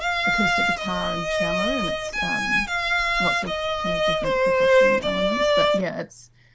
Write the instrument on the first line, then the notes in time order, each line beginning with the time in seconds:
violin
0.00 F5
0.77 D#5
2.12 G#5
2.67 F5
3.47 D#5
4.23 C5
5.01 D5